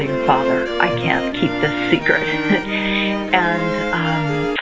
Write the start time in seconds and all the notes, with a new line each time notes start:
0.00 A3 C4 F4 C5
0.65 A#3 D5
0.99 C4 D#5
1.31 A#2 D4 A#4 F5
1.99 D#3 D#4 G5
2.30 D4
2.62 G3 D#4 D#5
3.29 G#3 C5 F5
3.93 A#3 D4 A#4
4.27 G#4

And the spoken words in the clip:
your father. I can't keep this secret." and um,